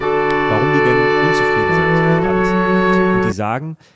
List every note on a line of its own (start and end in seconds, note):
0.00 1.66 D3
0.00 3.31 F#4
0.00 3.32 A4
0.00 2.21 D5
1.68 2.22 E3
2.22 3.32 F#3
2.22 3.32 C#5